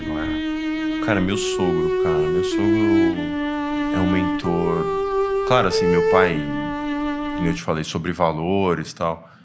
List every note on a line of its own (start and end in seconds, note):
0.00 1.26 D#4
1.29 2.51 F#4
2.51 3.14 E4
3.15 4.41 D4
4.42 5.68 G4
5.69 6.31 A4
6.31 7.58 D4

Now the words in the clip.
Não é. cara, meu sogro, cara, meu sogro é um mentor. Claro, assim, meu pai, como eu te falei, sobre valores tal.